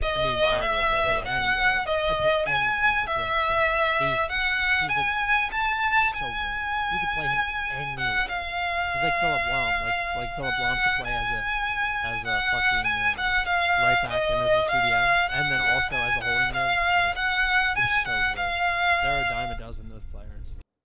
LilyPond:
\new Staff \with { instrumentName = "violin" } { \time 4/4 \tempo 4 = 98 dis''4 e''4 fis''4 dis''4 | gis''4 e''2 fis''4 | gis''4 a''4 gis''2~ | gis''4 fis''8 f''2~ f''8~ |
f''4 fis''4 gis''2 | fis''4 gis''8 fis''8 f''4 dis''4 | f''4 fis''4 gis''8 fis''8 f''4 | fis''4 gis''8 fis''8 f''2 | }